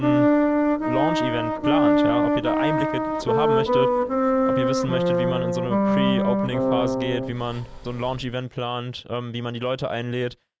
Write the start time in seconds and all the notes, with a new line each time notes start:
0.00 D4
0.79 D#4
1.62 D4
2.42 D#4
3.25 A3
3.65 B3
4.08 C4
4.87 F3
5.68 G3
6.49 C3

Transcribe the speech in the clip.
ein Launch-Event plant. Ja? Ob ihr da Einblicke zu haben möchtet. Ob ihr wissen möchtet, wie man in so eine Pre-Opening-Phase geht, wie man so ein Launch-Event plant, ähm, wie man die Leute einlädt.